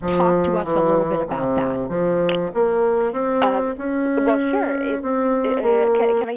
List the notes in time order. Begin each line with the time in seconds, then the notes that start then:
0.01 F3
0.63 E3
1.27 C3
1.88 F3
2.54 A#3
3.12 C4
3.78 C#4
5.02 C4
5.62 A#3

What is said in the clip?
talk to us a little bit about that? Um, well, sure. It's uh, can, can